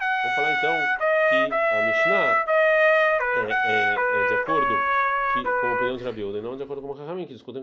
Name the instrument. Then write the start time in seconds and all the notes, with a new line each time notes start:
trumpet
0.00 F#5
0.99 D#5
1.50 E5
2.47 D#5
3.19 B4
3.49 F#5
3.96 B4
4.47 C#5
5.44 B4